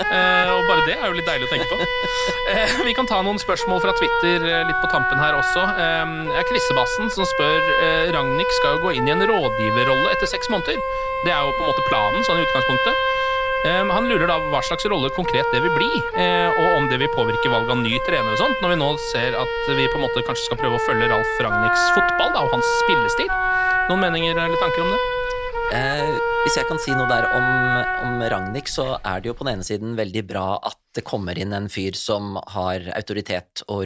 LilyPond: \new Staff \with { instrumentName = "oboe" } { \time 4/4 \tempo 4 = 67 gis'8 ais'8 b'2. | ais'4 fis'2 b'4 | c''4 b'4 a'8 c''4 b'8 | c''1~ |
c''4 ais'4 a'4 ais'4 | c''4 ais'2 a'4 | f'4 ais'4 fis'4 b'4~ | b'8 ais'16 gis'16 ais'4 fis'2 | }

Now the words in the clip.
uh, og bare det er jo litt deilig å tenke på. Uh, vi kan ta noen spørsmål fra Twitter uh, litt på tampen her også. Eh, er Krissebassen som spør Ragnhild skal jo gå inn i en rådgiverrolle etter seks måneder. Det er jo på en måte planen, sånn i utgangspunktet. Eh, han lurer da hva slags rolle konkret det vil bli, eh, og om det vil påvirke valg av ny trener og sånt, når vi nå ser at vi på en måte kanskje skal prøve å følge Ralf Ragnhilds fotball da, og hans spillestil. Noen meninger eller tanker om det? Eh, hvis jeg kan si noe der om, om Ragnhild, så er det jo på den ene siden veldig bra at det kommer inn en fyr som har autoritet og